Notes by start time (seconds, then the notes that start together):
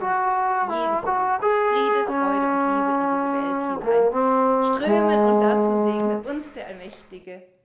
0.00 F#4
0.68 E4
1.05 F#4
1.41 G#4
2.08 C#4
3.82 A#3
4.11 C4
4.85 G#3